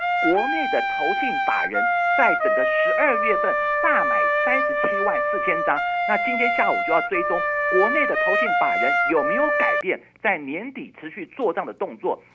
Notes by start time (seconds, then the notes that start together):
0.00 F5
0.36 G5
1.73 F5
2.40 D#5
3.06 D5
5.75 F5
7.13 D5
8.13 D#5
8.45 F5
9.15 D5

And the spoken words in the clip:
国内的投信法人在整个十二月份大买三十七万四千张，那今天下午就要追踪。国内的投信法人有没有改变在年底持续做账的动作？